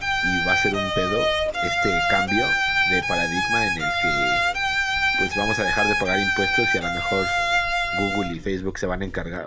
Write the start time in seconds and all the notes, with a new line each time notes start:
0.00 G5
0.73 D#5
1.54 F5
2.27 G5
3.02 G#5
3.79 F5
4.54 G5
5.30 G#5
6.05 G5
6.81 F5